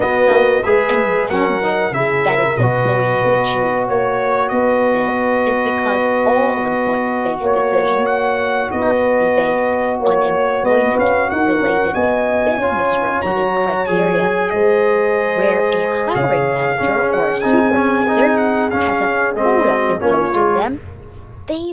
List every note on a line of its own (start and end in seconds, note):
0.00 0.30 B3
0.00 0.63 B3
0.00 0.64 F#4
0.00 0.63 D#5
0.30 0.62 A#3
0.63 1.29 G#3
0.63 1.30 G#4
0.63 1.28 B4
0.63 1.27 E5
1.28 1.91 F#3
1.28 1.62 C#4
1.28 1.93 A#4
1.28 1.93 F#5
1.62 1.92 D#4
1.91 2.56 C#3
1.91 2.57 E4
1.91 2.27 G#4
1.91 2.56 E5
2.27 2.59 A#4
2.56 3.22 B2
2.56 12.61 F#4
2.56 3.86 B4
2.56 3.85 D#5
3.24 3.88 B3
3.86 4.50 A#3
3.86 4.51 C#5
3.86 4.48 C#5
4.48 7.40 B3
4.48 7.41 B4
4.48 7.39 D#5
7.40 8.69 A#3
7.40 8.70 C#5
7.40 8.06 C#5
8.06 8.70 F#5
8.71 10.00 B3
8.71 9.99 B4
8.71 10.00 D#5
9.99 10.63 A#3
9.99 10.63 C#5
9.99 10.65 C#5
10.63 10.95 B3
10.63 11.28 B4
10.63 10.97 D#5
10.98 11.31 C#4
10.98 11.30 F5
11.28 11.59 D#4
11.28 11.93 A#4
11.28 11.94 F#5
11.59 11.92 C#4
11.94 12.57 B3
11.94 12.57 D#5
11.94 13.21 G#5
12.57 13.22 C#4
12.57 13.25 F4
12.57 14.51 C#5
13.21 13.88 F#3
13.21 13.87 F#4
13.21 13.86 A#5
13.86 14.21 F3
13.86 16.77 G#4
13.86 14.49 G#5
14.21 14.52 F#3
14.49 16.13 G#3
14.49 16.14 C5
14.49 16.11 D#5
16.14 16.79 C#3
16.14 16.75 C#5
16.14 17.11 F5
16.75 17.41 C#4
16.75 17.44 C#4
16.75 19.66 G#4
17.11 17.40 F#5
17.40 18.73 C4
17.40 17.73 D#4
17.40 18.37 G#5
17.73 18.06 C#4
18.07 18.71 D#4
18.37 18.69 F#5
18.70 19.35 C#4
18.70 19.34 C#4
18.70 19.34 F5
19.34 19.99 G#3
19.34 19.99 C4
19.34 20.00 D#5
19.66 19.99 F#4
19.99 20.33 A#3
19.99 20.32 C#4
19.99 20.65 F4
19.99 20.64 C#5
20.32 20.65 G#3
20.32 20.64 F4